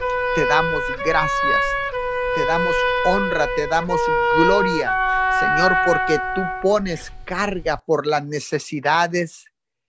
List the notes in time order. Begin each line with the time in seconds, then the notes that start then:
0.00 B4
0.97 C#5
1.92 B4
3.88 A#4
4.84 F#4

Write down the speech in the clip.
te damos gracias, te damos honra, te damos gloria, Señor, porque tú pones carga por las necesidades